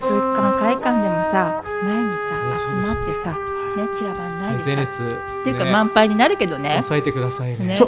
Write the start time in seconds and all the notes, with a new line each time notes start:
0.00 C4
0.81 D#4
1.63 G#4
3.31 G4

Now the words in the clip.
文化会館でもさ前にさ集まってさはい。ね散らばんない最前でさっ列ていうかね。満杯になるけどね。抑えてくださいね。